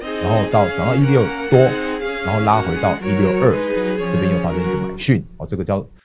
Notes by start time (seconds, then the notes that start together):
0.00 C4 D#4 G#4 D#5
0.50 C#4 F5
1.01 A#3 A#4 F#5
1.50 C4 D#4 G#4
1.99 C#4 F5
2.49 A#3 F#4 F#5
2.74 G#3 G#4
3.00 F#3 F#4 A#4 C#5
3.46 G#3 D#4 G#4 B4
3.76 F#3
3.98 F3 C#4 C#5
4.46 F#3 F#4 A#4